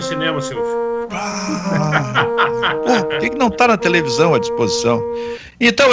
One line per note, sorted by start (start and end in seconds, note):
0.00 0.53 C4
0.54 1.07 A#3
1.08 1.61 G#3
1.62 1.88 G3
1.88 2.15 G#3
2.15 2.67 A#3
2.67 3.74 D#3
3.78 5.37 A#3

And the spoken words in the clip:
cinema, Silvio. Ah, por que, que não está na televisão à disposição? Então